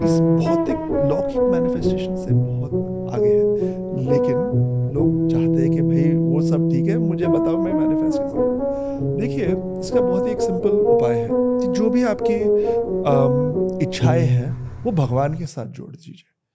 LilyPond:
\new Staff \with { instrumentName = "tuba" } { \time 4/4 \tempo 4 = 133 e4 e'8 dis'8 cis'4 b4 | fis4 b,4 fis4 gis4 | fis4 b4 b,4 e4~ | e1 |
e'4 dis'4 cis'8 b8 cis'4 | cis4 fis4 b4 ais8 gis8 | ais4 b2 ais8 gis8 | ais8 fis8 b4 fis4 b,4 | }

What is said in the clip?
इस भौतिक, लौकिक मैनिफेस्टेशन से बहुत आगे है। लेकिन लोग चाहते हैं कि भाई वो सब ठीक है, मुझे बताओ मैं मैनिफेस्ट कैसे करूँ? देखिए, इसका बहुत ही एक सिंपल उपाय है कि जो भी आपकी इच्छाएँ हैं, वो भगवान के साथ जोड़ दीजिए